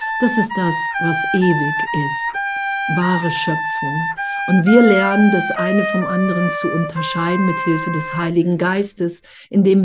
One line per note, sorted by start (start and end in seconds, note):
0.00 0.46 A5
0.49 0.93 A#5
0.93 1.39 G5
1.41 1.86 A5
1.86 2.32 A#5
2.33 3.01 G5
3.01 3.23 A#5
3.23 4.15 A5
4.16 4.62 G5
4.65 5.10 F5
5.10 5.56 G5
5.56 6.00 D#5
6.00 6.93 D5
6.95 8.34 C5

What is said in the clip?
Das ist das, was ewig ist wahre Schöpfung. Und wir lernen, das eine vom anderen zu unterscheiden mit Hilfe des Heiligen Geistes, indem